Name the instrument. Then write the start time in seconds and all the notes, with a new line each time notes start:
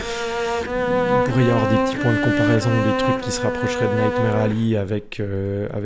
cello
0.00 A#3
0.65 B3
1.29 C4
1.96 D4
2.59 C4
3.20 B3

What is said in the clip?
il pourrait y avoir des petits points de comparaison, des trucs qui se rapprocheraient de Nightmare Alley avec, euh,